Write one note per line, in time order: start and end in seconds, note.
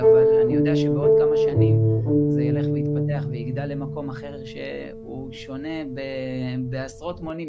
0.00 0.49 A3
0.49 1.01 D3
1.01 1.53 A3
1.54 2.05 A2
2.06 3.08 D3
3.08 7.30 A3